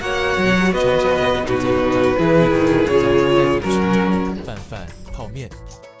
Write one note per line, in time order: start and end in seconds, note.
0.00 0.36 A#3
0.00 1.44 F#4
0.00 0.73 C#5
0.00 0.73 F#5
0.37 0.72 F#3
0.72 1.44 B3
0.72 1.46 B4
0.72 1.46 D#5
1.44 2.16 B2
1.44 2.16 D#4
1.44 2.18 F#4
1.44 2.87 B4
2.17 2.50 E3
2.17 2.89 E4
2.17 3.63 G#4
2.50 2.86 D#3
2.87 3.61 C#3
2.87 3.61 F4
2.87 3.60 C#5
3.61 4.36 F#3
3.61 4.36 C#4
3.61 4.35 F#4
3.61 4.33 A#4